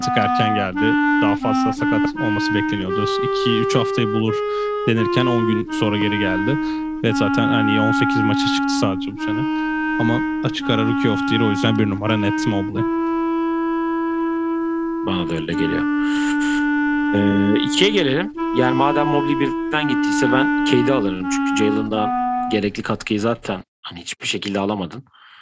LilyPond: \new Staff \with { instrumentName = "clarinet" } { \time 4/4 \tempo 4 = 85 b4 d'4 c'8 d'8 dis'4 | g'2 gis'4 f'4 | dis'2 cis'2~ | cis'4 dis'2 cis'4~ |
cis'4 dis'4 e'2~ | e'2 d'2~ | d'2 e'2 | d'2 cis'4 b4 | }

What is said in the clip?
tık erken geldi daha fazla sakat olması bekleniyordu. 2-3 haftayı bulur denirken 10 gün sonra geri geldi. Ve zaten hani 18 maça çıktı sadece bu sene. Ama açık ara Rookie of the Year o yüzden bir numara net Mobley. Bana da öyle geliyor. Ee, ikiye gelelim. Yani madem Mobley birden gittiyse ben Cade'i alırım. Çünkü Jalen'dan gerekli katkıyı zaten hani hiçbir şekilde alamadın.